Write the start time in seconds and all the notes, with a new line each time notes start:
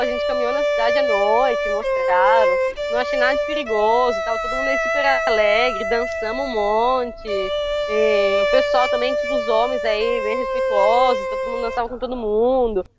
0.00 D5
1.82 C5
2.76 D5
3.65 E5
7.27 D5
9.99 C5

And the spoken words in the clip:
A gente caminhou na cidade à noite, mostraram. Não achei nada de perigoso, tava todo mundo aí super alegre, dançamos um monte. E o pessoal também, tipo, os homens aí, bem respeituosos, todo mundo dançava com todo mundo.